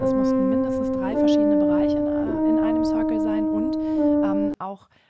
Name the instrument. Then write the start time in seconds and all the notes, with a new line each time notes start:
tuba
0.00 C4
1.13 D4
2.28 D#4
3.96 D4